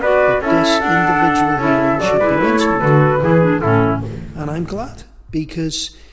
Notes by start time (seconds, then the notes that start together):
0.00 B3 F#4 B4 D5
0.40 C#4 E4 A4 E5
0.80 D4 F#5
1.57 C#4 E4 E5
1.99 F#3 F#4 D5
2.19 G#3 E4 B4
2.42 A3 C#5
2.59 A4
2.79 D3 F#4 B4
3.20 E3 E4 G#4
3.41 D4
3.59 A2 C#4 E4 A4